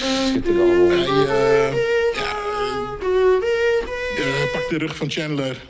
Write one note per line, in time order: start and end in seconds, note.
0.00 0.40 C4
0.44 1.06 F4
1.06 1.27 G4
1.28 1.71 A4
1.72 2.14 A#4
2.14 3.00 G#4
3.01 3.41 F#4
3.41 3.84 A#4
3.86 4.71 B4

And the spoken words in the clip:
Schitterend allemaal. Hij, eh, ja, eh, pakt de rug van Chandler.